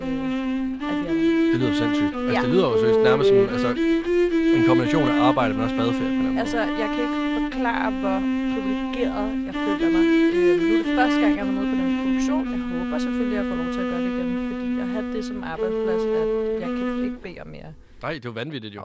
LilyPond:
\new Staff \with { instrumentName = "viola" } { \time 4/4 \tempo 4 = 112 c'4. d'8 e'4 d'4 | b4 a4 g8 b8 e'8 f'8 | e'4 d'4 c'2 | d'2 c'2~ |
c'4.~ c'16 d'8 e'4 f'8 e'16~ | e'16 d'4 c'2 b8.~ | b1~ | b4 a2 b4 | }